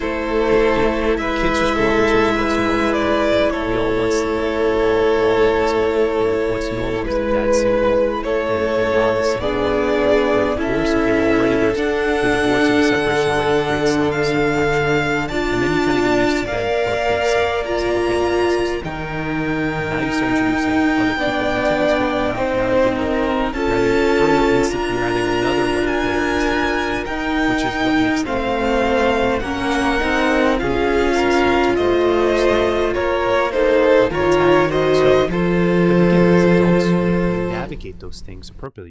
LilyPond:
<<
  \new Staff \with { instrumentName = "violin" } { \time 4/4 \tempo 4 = 51 c''4 e''4. d''8 cis''4~ | cis''2 b'4 cis''4 | d''4 e''4 fis''2 | f''4 a''4 f''4 ais''4 |
g''1 | a''4 ais''4 gis''4 g''4 | f''4 fis''4 f''4 dis''4 | cis''8 c''8 cis''8 dis''8 c''2 | }
  \new Staff \with { instrumentName = "violin" } { \time 4/4 a'4 b'8 a'8 b'4 a'4~ | a'2 b'4 a'4 | gis'4 a'2.~ | a'4 d''2. |
ais'2 d''4 c''8 ais'8 | a'4 ais'2. | c''4 ais'4 gis'8 ais'8 c''4 | ais'8 a'8 ais'8 c''8 a'2 | }
  \new Staff \with { instrumentName = "viola" } { \time 4/4 e'1~ | e'1 | d'4 e'4 d'2~ | d'4 f'4 ais'4 f'4 |
dis'2 d'4 dis'4 | f'2. dis'4 | c'4 cis'8 dis'8 f'2~ | f'8 dis'8 f'8 fis'8 f'2 | }
  \new Staff \with { instrumentName = "cello" } { \time 4/4 a4 gis2 a4~ | a2 gis4 a4 | b4 cis'4 d'4 d4~ | d4 d'4 ais2 |
dis4 dis'4 b4 c'4 | cis'4 d'2 dis'4 | a4 ais8 c'8 cis'4 a4 | ais4 dis4 f2 | }
>>